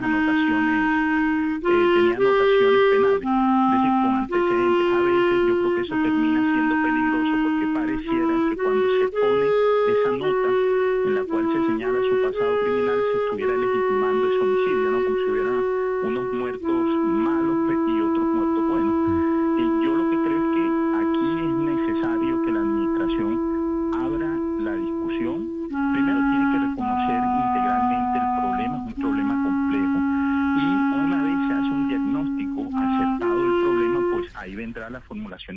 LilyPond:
\new Staff \with { instrumentName = "clarinet" } { \time 4/4 \tempo 4 = 56 dis'4. f'8 g'4 c'4 | f'4. dis'2 e'8 | fis'8 gis'4 fis'4 e'8 fis'8 gis'8~ | gis'8 fis'2. e'8~ |
e'1~ | e'1 | cis'4 b2 cis'4~ | cis'2~ cis'8 c'8 f'4 | }